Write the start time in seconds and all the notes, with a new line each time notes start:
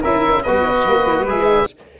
0.00 C#4 E4 A#4 E5
0.43 B3 F#4 B4 D#5
0.86 A#3
1.26 G#3 G#4 E5